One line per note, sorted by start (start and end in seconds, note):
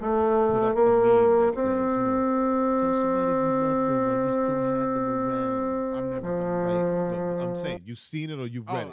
0.00 0.74 A3
0.74 1.52 A#3
1.54 6.22 C4
6.22 7.77 F3